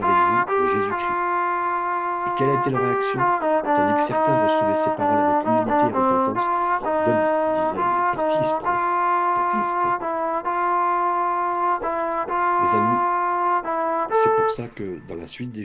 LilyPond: \new Staff \with { instrumentName = "trombone" } { \time 4/4 \tempo 4 = 132 f'4 g'4 f'2~ | f'2 g'4 f'8 dis'8 | d'4 dis'2 d'4 | dis'8 d'8 c'4 f'4 dis'4~ |
dis'4 f'4 dis'4 f'4~ | f'2 e'4 f'4~ | f'2 e'4 f'4~ | f'2 e'4 a'4 | }